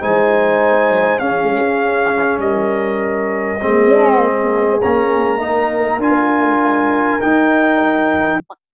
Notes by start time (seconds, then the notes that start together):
0.00 G#3 D#4 C5 G#5
1.19 C#4 G#4 F5
2.38 G3 A#4 D#5
3.61 G#3 C4 G#4
4.81 A#3 C#4 A#5
5.38 D#4 A#4
5.98 D4 F4 G#5
7.20 D#4 G5